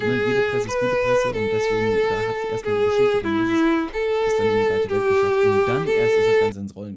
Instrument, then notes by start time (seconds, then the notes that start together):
violin
0.00 G#4
0.67 B4
1.32 A4
2.63 G#4
3.24 E4
3.93 A4
4.88 G4
5.85 A4